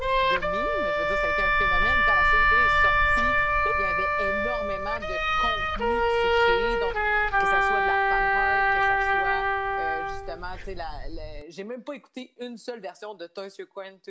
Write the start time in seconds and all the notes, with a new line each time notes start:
0.00 C5
0.41 D5
5.01 D#5
5.79 A#4
6.94 G#4
7.31 G4